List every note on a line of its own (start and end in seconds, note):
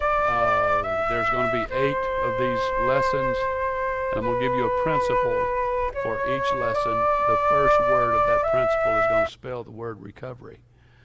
0.00 0.83 D5
0.83 1.67 E5
1.70 4.21 C5
4.21 5.90 B4
5.94 6.74 C#5
6.74 8.43 D5
8.43 9.27 E5